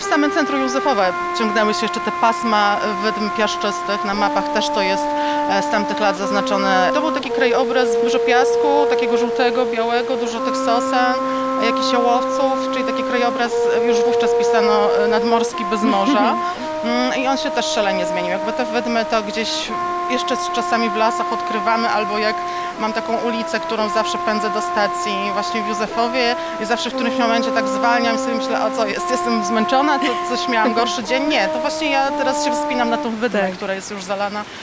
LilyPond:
\new Staff \with { instrumentName = "trombone" } { \time 4/4 \tempo 4 = 58 g'4 f'2. | d'2 c'4 ais4~ | ais2 c'2~ | c'4 ais2 f'4 |
dis'2. f'4~ | f'2 e'4 f'4~ | f'4 e'4 c'2 | f'2 dis'4 d'4 | }